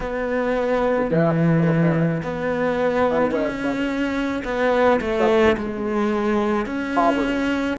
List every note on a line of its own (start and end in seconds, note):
0.00 1.11 B3
1.11 2.22 E3
2.22 3.31 B3
3.31 4.42 C#4
4.44 4.99 B3
5.01 5.56 A3
5.57 6.66 G#3
6.66 7.77 C#4